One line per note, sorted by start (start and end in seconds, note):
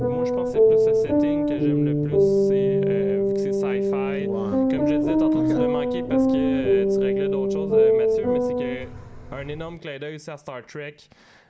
0.00 0.53 B3
0.54 1.07 A3
1.08 1.57 D4
1.57 2.10 D3
2.11 4.50 G3
4.50 4.77 C4
4.77 5.04 D4
5.06 5.55 D#4
5.55 6.08 B3
6.10 6.63 C4
6.63 7.69 G3
7.69 8.22 A3
8.23 8.76 B3